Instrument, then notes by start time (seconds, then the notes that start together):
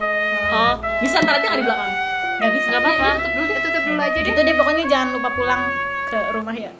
trumpet
0.00 D#5
0.82 E5
1.60 F#5
2.40 D#5
3.18 E5
4.01 D#5
4.83 C#5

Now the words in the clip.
oh bisa ntar aja nggak di belakang Gak bisa. nggak apa-apa tutup dulu deh tutup dulu aja deh Gitu deh pokoknya jangan lupa pulang ke rumah ya.